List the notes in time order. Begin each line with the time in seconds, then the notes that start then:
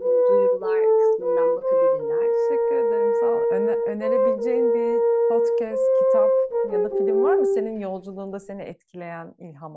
0.00 B4
0.60 A4
1.20 B4
1.61 C5
1.99 A#4
4.00 C5
4.38 A#4
5.70 C5
6.50 A#4
6.69 G#4
6.91 G4